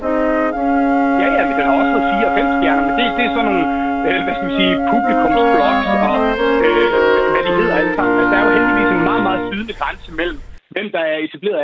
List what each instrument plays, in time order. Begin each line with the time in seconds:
0.00 bassoon C4, clarinet D#4, oboe G#4, flute D#5
0.51 clarinet C#4, bassoon C#4, flute F5
1.59 bassoon C#3
4.25 bassoon C#4
4.51 flute D#5
4.77 flute F5
5.02 bassoon C4, clarinet D#4
5.29 bassoon A#3, clarinet C#4, oboe C#5
5.59 bassoon G#3, clarinet C4
5.81 bassoon G3, clarinet A#3, flute D#5
6.08 bassoon A3, clarinet C4, oboe C5
6.36 bassoon A#3, clarinet C#4, flute C#5
6.63 clarinet F4, oboe A#4
6.89 bassoon D#3, clarinet F#4, flute C5
7.42 bassoon F3, clarinet F4, oboe A4
7.68 clarinet D#4, flute A#4
7.94 bassoon A#2, clarinet D4, oboe F4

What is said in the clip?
Ja, ja, men den har også fået 4 og 5 stjerner, men det, det er sådan nogle, øh, hvad skal man sige, publikumsblogs og øh, hvad de hedder alt sammen. Altså, der er jo heldigvis en meget, meget flydende grænse mellem, hvem der er etableret